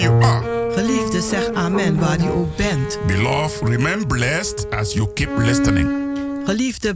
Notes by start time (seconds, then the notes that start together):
0.00 A#2
0.42 A#3
0.85 A3
1.33 A#3
1.52 G#3
1.77 G3
2.00 F3
2.20 D#3
2.62 G#3
5.24 C#4